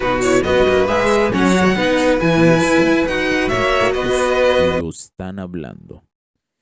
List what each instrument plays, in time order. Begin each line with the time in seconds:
0.00 cello B2, viola D#4, violin F#4 B4
0.22 viola E4, violin C#5
0.43 cello B3, viola F#4, violin B4 D#5
0.67 cello A#3
0.87 cello G#3, viola G#4, violin E5
1.31 cello F#3, viola C#4, violin C#5 F#5
1.53 viola F#4
1.75 cello B3, viola D#4, violin B4
2.19 cello E3, viola E4, violin G#5
2.62 cello E4
3.06 cello D#4, viola F#4, violin F#5
3.48 cello A#3, violin C#5 E5
3.93 cello B3, violin B4 D#5